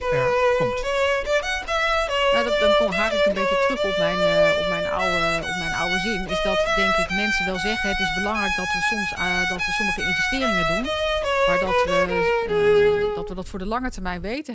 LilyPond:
\new Staff \with { instrumentName = "violin" } { \time 4/4 \tempo 4 = 144 b'2 cis''4 d''8 fis''8 | e''4 cis''4 d''4 e''8 d''8 | cis''4 d''2. | e''4 fis''2 dis''4 |
e''4 g''4 fis''2 | gis''2 fis''4 gis''4 | fis''4 e''4 dis''4 cis''4 | b'8 cis''8 ais'4 gis'2 | }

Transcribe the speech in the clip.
er komt? Nou, dan kom, haak ik een beetje terug op mijn, op, mijn oude, op mijn oude zin. Is dat denk ik mensen wel zeggen: het is belangrijk dat we soms dat we sommige investeringen doen. Maar dat we, uh, dat we dat voor de lange termijn weten.